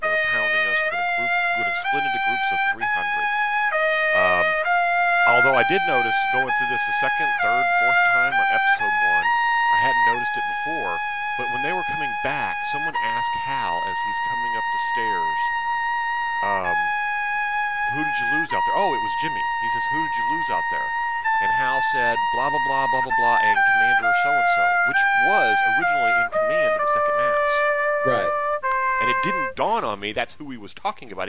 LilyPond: \new Staff \with { instrumentName = "trumpet" } { \time 4/4 \tempo 4 = 65 dis''4 f''4 g''4 gis''4 | dis''4 f''4 g''4 gis''4 | f''4 g''8 gis''8 ais''4 gis''4~ | gis''2 ais''2~ |
ais''2 gis''2 | ais''2. a''4 | ais''4 a''8 g''8 f''4 g''4 | f''8 dis''8 d''2 c''4 | }